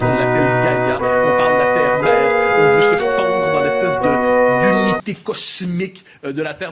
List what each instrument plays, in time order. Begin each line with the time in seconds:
0.00 tuba B2, trombone D#4, horn F#4, trumpet B4
0.97 tuba B3, trombone F#4, horn B4, trumpet D#5
2.01 tuba A#3, trombone G#4, trumpet F5
2.51 tuba G#3
2.98 tuba A#3, trombone F#4, horn C#5, trumpet F#5
4.00 tuba B3, horn B4, trumpet D#5
4.73 horn A#4